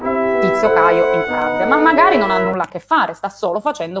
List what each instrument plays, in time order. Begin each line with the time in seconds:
0.00 tuba C4, trombone E4, horn G4, trumpet E5
0.32 tuba B3
0.61 tuba A3, horn C5, trumpet F#5
1.27 tuba B3, trombone D#4, horn B4
1.61 horn A4
1.89 tuba C#4, trombone E4, horn G#4, trumpet E5
2.24 horn A#4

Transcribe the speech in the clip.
Tizio Caio in Calabria, ma magari non ha nulla a che fare, sta solo facendo